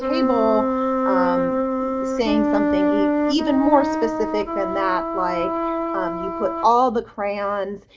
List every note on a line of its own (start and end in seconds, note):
0.00 2.22 C4
2.24 3.35 D4
3.36 4.45 D#4
4.45 6.67 E4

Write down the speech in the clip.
table, um, saying something e- even more specific than that, like um, you put all the crayons